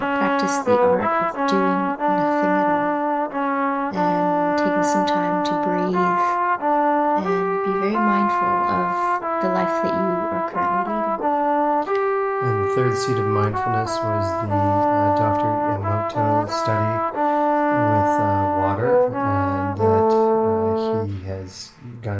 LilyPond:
\new Staff \with { instrumentName = "trombone" } { \time 4/4 \tempo 4 = 91 cis'4 b8 e'8 cis'4 d'4~ | d'4 cis'4 d'2~ | d'4 f'4 d'4 g'4 | f'2 e'2 |
f'8 e'8 d'4 g'2~ | g'8 fis'8 e'4 d'2 | e'8 d'8 e'4 d'2~ | d'8 b8 cis'4 a2 | }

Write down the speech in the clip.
practice the art of doing nothing at all and taking some time to breathe and be very mindful of the life that you are currently leading. And the third seat of mindfulness was the uh, Dr. Emoto study with uh, water, and that uh, he has gone